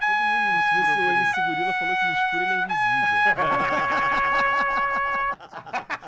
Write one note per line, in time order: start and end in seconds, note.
0.00 1.33 G#5
1.33 2.66 F#5
2.68 3.35 G#5
3.37 5.34 C#5